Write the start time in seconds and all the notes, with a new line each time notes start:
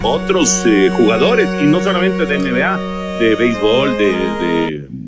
0.00 F#3 A#4 C#5 F#5
2.31 D#5
3.52 G#3 G#4 C5
4.12 A#4